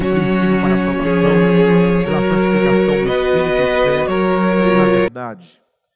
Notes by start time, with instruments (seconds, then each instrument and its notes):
0.00 cello F#3, viola C#4, violin F#4 C#5
1.04 cello F3, violin G#4
2.04 cello F#3, viola F#4, violin A#4
3.05 cello B3, violin B4 D#5
4.07 cello F#3, violin A#4 C#5
4.60 viola F4